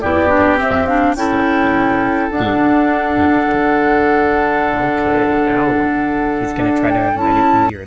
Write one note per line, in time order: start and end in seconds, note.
0.00 0.60 B3
0.00 0.28 E4
0.00 1.15 G4
0.00 0.57 D5
0.28 0.56 D4
0.56 0.85 C4
0.56 1.15 C4
0.56 0.86 E5
0.86 1.16 D4
0.86 1.14 F5
1.15 2.29 C#4
1.15 2.30 E4
1.15 7.69 A4
1.15 2.29 G5
2.29 3.45 D4
2.29 7.16 D4
2.29 6.86 F#5
3.46 6.56 D3
6.56 7.13 D4
6.88 7.16 G5
7.14 7.69 C#4
7.14 7.69 E4
7.14 7.69 A5